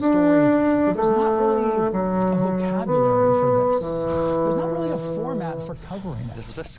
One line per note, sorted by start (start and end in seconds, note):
0.00 0.95 D4
0.96 1.91 A3
1.92 2.85 F#3
2.85 3.80 B3
3.80 5.70 E3